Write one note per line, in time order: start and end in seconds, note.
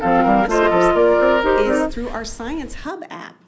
0.00 0.25 F3
0.00 0.47 C4
0.00 0.23 A4
0.00 0.47 F5
0.23 0.46 G3
0.23 0.47 A#4
0.46 0.70 A3
0.46 1.40 F4
0.46 0.69 C5
0.46 0.95 D#5
0.69 0.93 F3
0.69 0.92 A4
0.93 1.17 A#3
0.93 1.88 A#4
0.93 1.42 D5
1.19 1.43 C4
1.43 1.64 D#4
1.43 1.65 G4
1.43 1.67 C5
1.64 1.87 C4
1.64 1.88 D#4
1.64 1.77 D5
1.77 1.88 D#5